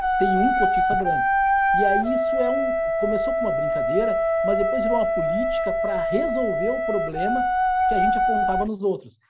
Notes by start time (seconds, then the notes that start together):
0.00 F#5
1.03 G5
2.02 E5
7.12 F#5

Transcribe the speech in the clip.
tem um cotista branco. E aí isso é um começou com uma brincadeira, mas depois virou uma política para resolver o problema que a gente apontava nos outros.